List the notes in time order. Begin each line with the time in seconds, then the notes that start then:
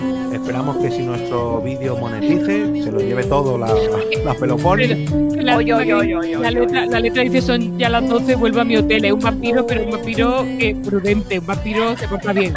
0.00 C4
0.74 F4
1.49 C#4
2.18 D4
2.90 G3
3.65 A3
4.37 D3
5.10 D4
5.81 E4
6.53 F4
7.24 F3
7.98 C4
8.69 D4
9.03 C4
9.42 A#3
10.15 C4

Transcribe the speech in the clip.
esperamos que si nuestro vídeo monetice, se lo lleve todo la, la. La, Oye, oye, que oye, oye, la oye, letra, la letra dice son ya las 12, vuelvo a mi hotel. Es un vampiro, pero un vampiro eh, prudente. Un vampiro se porta bien.